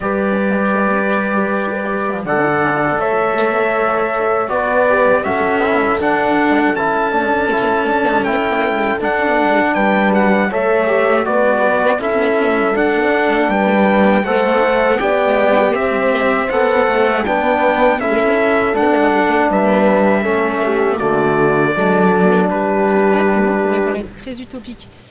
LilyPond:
<<
  \new Staff \with { instrumentName = "trumpet" } { \time 4/4 \tempo 4 = 80 d''2. fis''4 | e''2 d''4 e''4 | fis''4 a''2 g''4 | fis''4 g''8 fis''8 e''4 d''4 |
e''4 fis''4 g''4 fis''4 | g''4 e''4 fis''4 g''4 | e''4 fis''4 e''2 | d''2 b'2 | }
  \new Staff \with { instrumentName = "horn" } { \time 4/4 b'2. d''4 | cis''2 b'4 a'4~ | a'1~ | a'4 b'4 cis''4 b'4 |
a'2 b'4 c''4 | d''4 c''2 b'4 | a'2 b'4 a'8 g'8 | fis'4 a'4 g'2 | }
  \new Staff \with { instrumentName = "trombone" } { \time 4/4 g'2. a'4~ | a'2 fis'8 g'8 fis'8 e'8 | d'4 e'8 d'8 e'8 d'8 e'4 | d'2 a'8 g'8 fis'4 |
e'4 d'2 a'4 | g'2 a'4 d'4 | e'4 d'2 cis'4 | a4 d'2. | }
  \new Staff \with { instrumentName = "cello" } { \time 4/4 g2. d4 | a2 b4 cis'4 | d'4 cis'2. | d'4 g4 a4 b4 |
cis'4 d'4 g4 a4 | b4 c'4 b8 a8 b4 | cis'4 d'4 g4 a4 | d4 fis4 g2 | }
>>